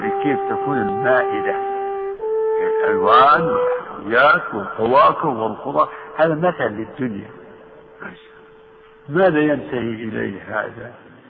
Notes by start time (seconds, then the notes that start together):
0.00 G4
2.19 A4
3.31 B4
3.82 A4